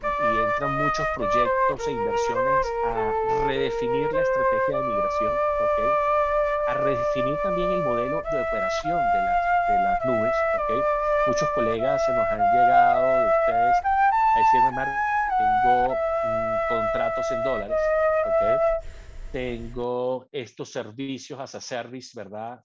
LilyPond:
\new Staff \with { instrumentName = "flute" } { \time 4/4 \tempo 4 = 102 d''4 dis''4 d''8 c''8 ais'4 | c''8 ais'8 a'4 ais'4 c''4 | d''1~ | d''2 e''4 f''4~ |
f''4 e''4 d''2 | e''4 f''4 e''4 f''8 g''8 | a''4 gis''4 fis''4 e''4~ | e''2 dis''4 e''4 | }